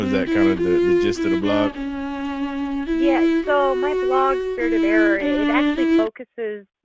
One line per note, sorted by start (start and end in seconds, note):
0.00 0.26 C4
0.26 0.55 E4
0.57 1.15 F4
1.16 1.42 E4
1.42 1.71 D4
1.74 2.87 C#4
2.87 3.43 E4
3.43 4.59 F#4
4.59 5.17 E4
5.21 5.76 D4
5.76 6.05 E4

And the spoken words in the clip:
Is that kind of the the gist of the blog? Yeah. So my blog, Spirit of Error, it actually focuses